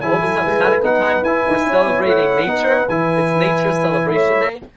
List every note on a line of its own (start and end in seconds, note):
0.00 0.20 E3
0.00 0.82 E4
0.00 0.21 G#4
0.00 0.82 G#5
0.20 0.41 F#3
0.20 0.41 A4
0.43 0.63 G#3
0.43 1.65 B4
0.63 0.82 A3
0.82 1.22 B3
0.82 1.23 D#4
0.82 1.23 F#5
1.22 1.42 E4
1.22 2.47 E4
1.22 2.05 G#5
1.47 1.66 D#4
1.65 1.85 C#4
1.65 2.47 C#5
1.85 2.04 B3
2.04 2.45 A3
2.04 2.88 F#5
2.45 2.86 B3
2.45 2.88 D#4
2.45 4.12 B4
2.88 4.10 E3
2.88 4.49 E4
2.88 4.11 G#5
4.10 4.49 A3
4.10 4.49 C#5
4.10 4.49 E5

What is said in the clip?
All of a sudden, Hanukkah time, we're celebrating nature it's Nature Celebration Day.